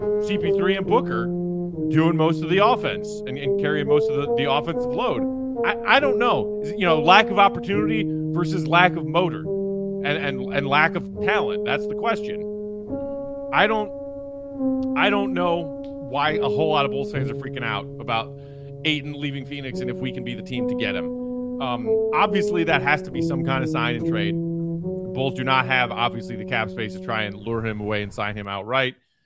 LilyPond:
\new Staff \with { instrumentName = "tuba" } { \time 4/4 \tempo 4 = 70 gis8 g8 f4 dis4 gis4 | g8 a8 ais8 b8 c'8 ais8 gis4 | ais4 dis2 g4~ | g4 gis2 cis'4~ |
cis'4 c'4 cis'4 gis4 | cis2. fis4 | b4. a8 gis8 fis8 e8 dis8 | e4 fis2. | }